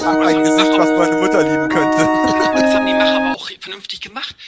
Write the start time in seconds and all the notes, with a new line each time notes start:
0.00 D#4 A#4 F#5
1.69 F#4 D#5 A#5
2.52 C4 D#4 G#5